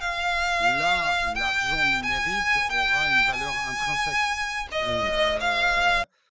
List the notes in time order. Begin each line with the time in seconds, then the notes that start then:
0.00 F5
1.35 G5
2.03 G#5
2.69 G5
3.32 G#5
4.71 D#5
5.40 F5